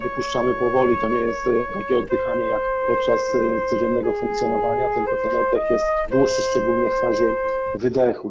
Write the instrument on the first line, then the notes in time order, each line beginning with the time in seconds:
flute
0.00 C#5
2.09 C5
4.03 G#4
5.06 C5
5.54 D#5
6.10 C5